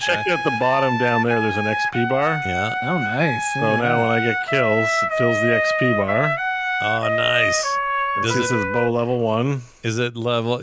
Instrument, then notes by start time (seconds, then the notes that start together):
trumpet
0.00 G#5
0.61 A5
1.28 G#5
1.93 F#5
3.18 G#5
3.82 F#5
4.47 E5
5.09 D#5
6.07 E5
6.37 F#5
7.02 D#5
7.63 C#5
8.29 B4